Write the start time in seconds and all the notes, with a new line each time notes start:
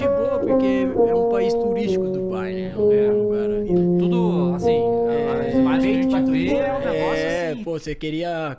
0.00 C#4
0.48 C4
0.96 A#3
1.85 F#3
2.75 G#3
3.67 F3
4.62 A#3
5.52 C4
6.46 C#4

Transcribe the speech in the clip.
de boa, porque é um país turístico Dubai, né? Um É. lugar ali, né? Tudo, assim, É, as imagens que a gente vê turista, é um né? negócio é, assim, pô, você queria.